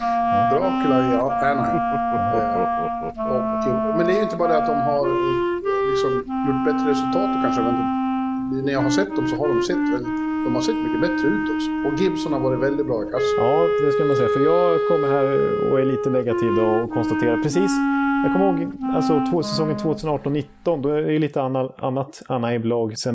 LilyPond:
\new Staff \with { instrumentName = "clarinet" } { \time 4/4 \tempo 4 = 96 ais4 c'4 ais2~ | ais4 a2 ais4 | f'4 g'4 c'2~ | c'2 d'8 dis'8 f'8 d'8 |
dis'1~ | dis'4 gis'2.~ | gis'2 f'4 dis'4 | cis'2 c'4 gis4 | }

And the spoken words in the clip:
Dracula i Anaheim. eh, och, men det är ju inte bara det att de har eh, liksom, gjort bättre resultat och kanske väntat. När jag har sett dem så har de sett väldigt de har sett mycket bättre ut också. Och Gibson har varit väldigt bra i kassan. Ja, det ska man säga. För jag kommer här och är lite negativ då och konstaterar precis jag kommer ihåg alltså, två, säsongen 2018-19, då är det lite annat, annat Anaheim-lag sen